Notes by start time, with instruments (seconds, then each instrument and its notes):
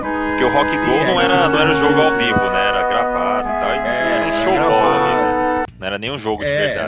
0.00 bassoon G#3, clarinet D#4, oboe G#4, flute B4
1.12 bassoon A#3, clarinet C#4, oboe F#4, flute C#5
2.27 bassoon B3, clarinet B3, flute D#5
3.43 bassoon G#3, oboe G#4, flute E5
3.99 clarinet E4
4.54 bassoon B3, oboe A4, flute F#5
5.10 clarinet D#4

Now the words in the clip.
Porque o Rock Sim, Go não era, não era jogo ao vivo, jogo. né? Era gravado e tal. E é, era um showball ali, né? Não era nem um jogo de é, verdade.